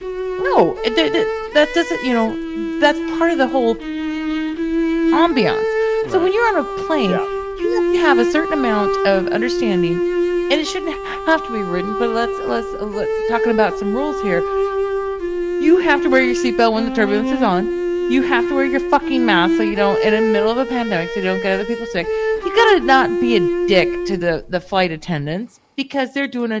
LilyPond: \new Staff \with { instrumentName = "viola" } { \time 4/4 \tempo 4 = 79 fis'4 a'4 b'4 e'4~ | e'4 dis'4 e'4 a'4 | g'2 f'4 g'4 | f'2 g'2~ |
g'4 a'4 g'2 | f'2 c'4 f'4~ | f'4 e'4 a'4 ais'4~ | ais'4 a'8 g'8 f'2 | }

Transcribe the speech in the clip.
No, it- that, doesn't. You know, that's part of the whole ambiance. So when you're on a plane, Yeah. you have to have a certain amount of understanding, and it shouldn't have to be written. But let's let's let's talking about some rules here. You have to wear your seatbelt when the turbulence is on. You have to wear your fucking mask so you don't, in the middle of a pandemic, so you don't get other people sick. You gotta not be a dick to the the flight attendants because they're doing a